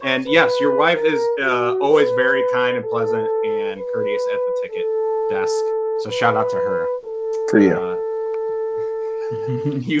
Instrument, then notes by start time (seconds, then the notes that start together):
horn
0.00 C#5
0.25 B4
0.92 A#4
1.42 F#4
1.88 B4
2.81 A4
3.76 B4
4.69 A4
6.07 B4
7.03 A4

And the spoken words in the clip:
And yes, your wife is uh, always very kind and pleasant and courteous at the ticket desk. So shout out to her. For you. Uh, you,